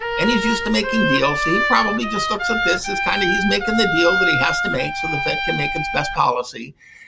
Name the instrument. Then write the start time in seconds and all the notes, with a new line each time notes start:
oboe
0.00 A#4
0.82 C5
1.20 D5
2.01 D#5
2.39 F5
2.83 G5
3.59 F5
4.77 G5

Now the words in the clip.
and he's used to making deals. So he probably just looks at this as kind of he's making the deal that he has to make so the Fed can make its best policy.